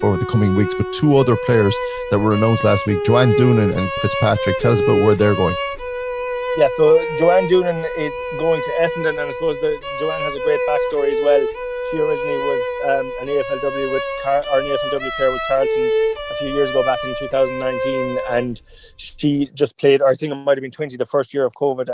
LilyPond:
\new Staff \with { instrumentName = "violin" } { \time 4/4 \tempo 4 = 104 fis'2 b'2 | cis''4 gis'4. cis''4 c''8 | gis'4 cis''4 b'2 | ais'4 b'2.~ |
b'4 cis''4 b'4 a'4 | b'2. cis''4~ | cis''4 d''4 e''4 a'4 | d''2 c''2 | }